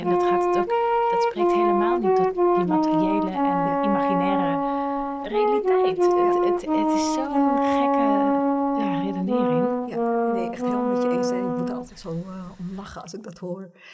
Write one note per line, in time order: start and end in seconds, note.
0.00 0.66 F4
0.66 1.32 A#4
1.33 1.99 F4
1.99 2.32 F#4
2.32 2.65 F4
2.65 3.29 D#4
3.29 5.27 C#4
5.30 5.61 G#4
5.61 5.93 F#4
5.93 6.59 F4
6.63 7.26 D#4
7.26 9.23 C#4
9.23 9.89 B3
9.89 10.55 A#3
10.55 11.87 B3